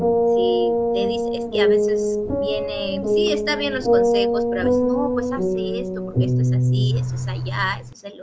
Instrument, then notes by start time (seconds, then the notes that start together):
tuba
0.00 A#3
1.51 G#3
2.29 C#4
3.02 G#3
3.84 A#3
4.62 B3
5.36 F#3
6.15 B2